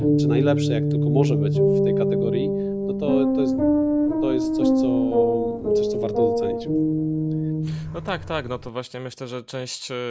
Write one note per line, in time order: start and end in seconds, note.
0.00 1.54 D3
1.54 3.06 G3
3.06 3.57 C4
3.58 4.09 D4
4.09 4.60 D#4
4.60 5.11 C4
5.11 5.62 A#3
5.64 6.14 G#3
6.14 6.65 A#3
6.65 7.67 D#3